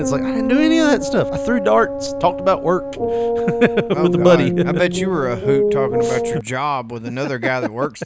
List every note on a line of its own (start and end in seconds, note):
0.00 0.97 C4
0.97 2.94 C#4
2.98 3.94 A#3
3.94 4.93 F3
4.94 5.41 F#3
5.41 5.90 G#3
5.91 6.40 A#3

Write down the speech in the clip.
It's like I didn't do any of that stuff. I threw darts, talked about work with Oh, a buddy. I bet you were a hoot talking about your job with another guy that works